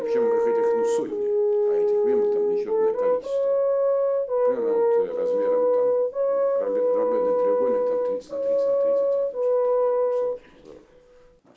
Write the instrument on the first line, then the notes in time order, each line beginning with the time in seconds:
horn
0.00 A#4
1.08 G#4
2.67 A4
2.93 B4
3.22 C#5
4.28 B4
4.54 A#4
5.09 B4
6.12 C#5
6.63 B4
8.29 C#5
9.33 B4